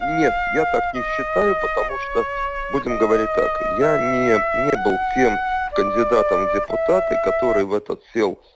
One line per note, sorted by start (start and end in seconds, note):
0.00 0.93 F5
0.93 1.88 D#5
1.88 2.84 C#5
2.86 3.80 D#5
3.80 4.74 E5
4.74 5.69 F#5
5.71 6.66 D5
6.68 7.61 E5